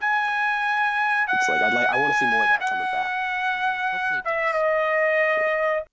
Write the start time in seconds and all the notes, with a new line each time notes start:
0.00 G#5
1.27 F#5
1.92 G#5
2.60 F#5
4.24 E5
4.53 D#5